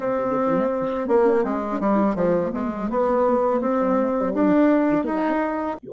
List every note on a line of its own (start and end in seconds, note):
0.00 1.08 C4
1.08 1.44 A#3
1.44 1.80 G#3
1.80 2.15 G3
2.15 2.51 F3
2.54 2.89 G#3
2.89 3.60 B3
3.60 4.33 C4
4.33 5.05 D4
5.05 5.77 D#4